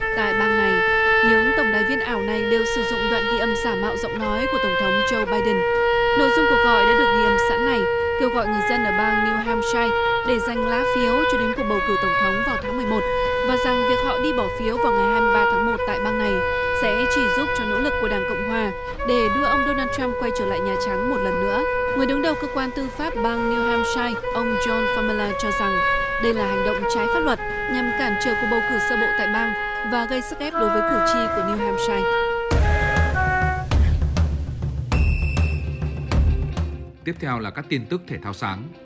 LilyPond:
\new Staff \with { instrumentName = "oboe" } { \time 4/4 \tempo 4 = 57 a'2 ais'2 | c''4 ais'2. | gis'4 ais'4 b'4 cis''4 | b'2 ais'4 b'4~ |
b'2 cis''4 b'4~ | b'2 ais'4 b'4 | cis''4 b'8 ais'8 gis'2~ | gis'4 e'4 ais'4 gis'8 fis'8 | }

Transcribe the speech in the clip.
tại bang này. Những tổng đài viên ảo này đều sử dụng đoạn ghi âm giả mạo giọng nói của Tổng thống Joe Biden. Nội dung cuộc gọi đã được ghi âm sẵn này, kêu gọi người dân ở bang New Hampshire để giành lá phiếu cho đến cuộc bầu cử tổng thống vào tháng 11 và rằng việc họ đi bỏ phiếu vào ngày 23 tháng 1 tại bang này sẽ chỉ giúp cho nỗ lực của Đảng Cộng Hòa để đưa ông Donald Trump quay trở lại Nhà Trắng một lần nữa. Người đứng đầu cơ quan tư pháp bang New Hampshire, ông John Famela cho rằng đây là hành động trái pháp luật nhằm cản trở cuộc bầu cử sơ bộ tại bang và gây sức ép đối với cử tri của New Hampshire. Tiếp theo là các tin tức thể thao sáng.